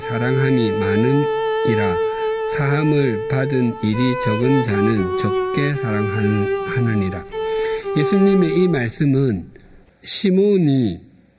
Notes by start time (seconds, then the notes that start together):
0.00 A4
3.92 B4
4.42 A4
4.69 G4
4.96 F#4
5.73 G4
7.31 A4
7.82 G4